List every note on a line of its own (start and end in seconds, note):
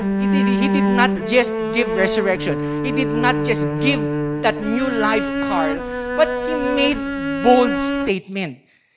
0.00 1.15 G3
1.19 2.33 A3
2.33 4.62 D3
4.62 5.76 C#4
5.76 6.92 B3
6.92 8.08 C#4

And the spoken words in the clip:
he did, he did not just give resurrection. He did not just give that new life, Carl, but He made bold statement.